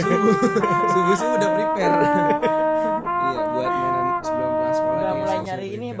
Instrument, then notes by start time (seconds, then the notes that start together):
trombone
0.02 G4
0.61 F4
1.19 D#4
1.82 D4
2.41 D#4
3.05 F4
3.35 D#4
3.64 F4
4.23 D#4